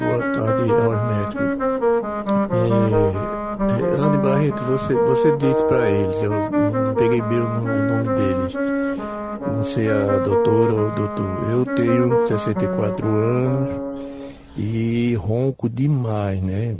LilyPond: \new Staff \with { instrumentName = "bassoon" } { \time 4/4 \tempo 4 = 134 dis'8 cis'8 c'8 ais8 gis4 cis'8 c'8 | ais8 gis8 g8 f8 g8 dis8 gis4 | g8 f8 g4 gis4 ais4 | dis2 dis'8 d'8 c'8 ais8 |
gis4 cis'4 c'4 cis'4 | gis4 cis4 cis'8 c'8 ais4 | gis2 cis'8 c'8 ais8 gis8 | fis4 gis4 cis2 | }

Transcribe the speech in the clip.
Boa tarde aos médicos. É, é, Anne Barreto, você, você disse para eles, eu não peguei bem o nome deles, não sei a doutora ou doutor, eu tenho 64 anos e ronco demais, né?